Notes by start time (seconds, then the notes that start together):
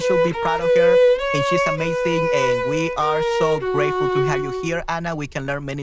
0.00 B4
0.33 A#4
0.61 B4
1.18 C#5
1.77 B4
3.00 A#4
3.60 F#4